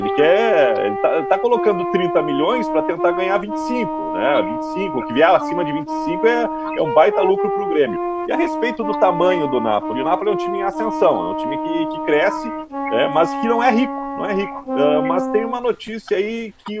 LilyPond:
\new Staff \with { instrumentName = "saxophone" } { \time 4/4 \tempo 4 = 123 g'2. f'4~ | f'4 dis'4 f'4 dis'4~ | dis'2. d'4 | dis'2 ais'8 gis'8 g'4 |
f'4 dis'4 d'2 | dis'4 f'4 dis'2~ | dis'2 cis'2~ | cis'2 c'2 | }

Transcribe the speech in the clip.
ele quer. Ele tá, tá colocando 30 milhões para tentar ganhar 25, né? 25, o que vier acima de 25 é, é um baita lucro para o Grêmio. E a respeito do tamanho do Napoli, o Napoli é um time em ascensão, é um time que, que cresce, é, mas que não é rico, não é rico. Uh, mas tem uma notícia aí que